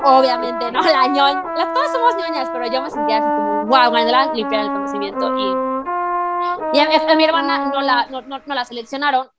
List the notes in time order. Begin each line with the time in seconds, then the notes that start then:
0.00 E4
0.74 F#4
1.45 E4
2.95 D4
3.66 D#4
4.38 C#4
5.13 C4
5.85 F4
6.59 D#4
7.32 C#4